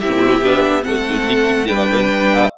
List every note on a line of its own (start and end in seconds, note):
0.00 0.41 C4
0.00 0.43 E4
0.00 0.84 G4
0.00 0.83 E5
0.41 0.82 B3
0.41 0.81 D4
0.81 1.64 C4
0.81 1.67 A4
0.81 1.66 F#5
0.87 1.68 A3
1.66 2.49 G3
1.66 2.49 D4
1.66 2.49 B4
1.66 2.49 G5